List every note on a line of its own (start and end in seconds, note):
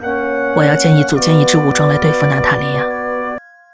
0.00 1.13 A#3
0.00 1.14 C#4
0.00 1.16 C#5
0.00 1.14 F#5
1.14 3.38 B3
1.14 3.38 F#4
1.14 3.38 B4
1.14 3.38 D5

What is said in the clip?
我要建议组建一支武装来对付娜塔莉亚。